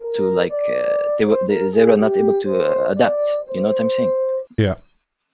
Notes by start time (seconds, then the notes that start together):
0.00 A#4
0.49 D5
1.24 C5
1.49 A#4
1.73 G#4
1.97 G4
2.45 C5
2.95 D5
3.47 C5